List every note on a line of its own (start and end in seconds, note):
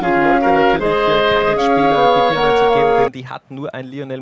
0.00 0.77 C#4
0.00 0.39 F4
0.00 0.40 G#4
0.00 0.78 F5
0.39 0.77 F#4
0.39 0.79 A#4
0.77 1.54 G#3
0.77 2.31 G#4
0.77 1.56 C5
0.77 1.57 D#5
1.54 1.93 C#4
1.54 3.08 C#5
1.54 2.33 F5
1.93 2.32 B3
2.32 3.08 A#3
2.32 2.70 A#4
2.32 2.69 F#5
2.69 3.08 G#4
2.69 3.08 F5